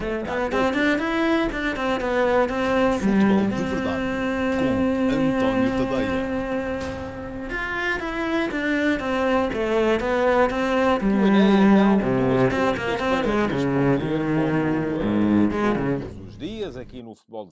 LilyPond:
\new Staff \with { instrumentName = "cello" } { \time 4/4 \tempo 4 = 120 a8 b8 c'8 d'8 e'4 d'8 c'8 | b4 c'4 g4 c'4~ | c'1~ | c'2. f'4 |
e'4 d'4 c'4 a4 | b4 c'4 g2 | c4 c'8 ais8 c'8 gis8 cis4 | dis2 gis,4 gis8 cis8 | }